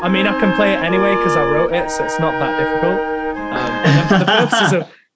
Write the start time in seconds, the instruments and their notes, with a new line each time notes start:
0.00 bassoon C4, clarinet D#4, oboe C5, flute G#5
0.85 bassoon A#3, clarinet F4, oboe D5
1.69 clarinet D#4, bassoon D#4, oboe A#4, flute G5
2.52 bassoon D#3
3.32 bassoon G#3, oboe C5, flute G#5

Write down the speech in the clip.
I mean, I can play it anyway because I wrote it, so it's not that difficult. Um, but for the purposes of